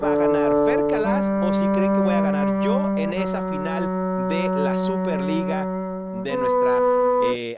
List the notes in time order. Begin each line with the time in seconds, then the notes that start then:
0.00 D3
1.03 G3
3.15 F#3
6.28 B3